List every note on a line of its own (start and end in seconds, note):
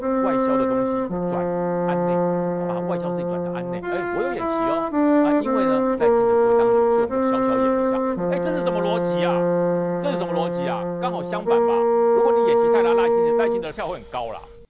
0.00 1.09 C4
1.09 3.81 F3
3.81 4.36 F4
4.38 4.91 E4
4.91 5.43 D4
5.43 5.98 C4
5.99 7.08 A#3
7.09 8.16 C4
8.16 11.43 F3
11.44 13.63 A#3